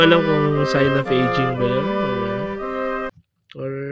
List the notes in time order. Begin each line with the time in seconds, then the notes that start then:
0.00 G3 G4 B4 D5
0.49 C4 C5 D#5
1.03 F3 G#4 D5 F5
1.53 G3 G4 B4 D5
2.57 C4 C5 D#5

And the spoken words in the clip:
alam kung sign of aging ba yon or ano. Or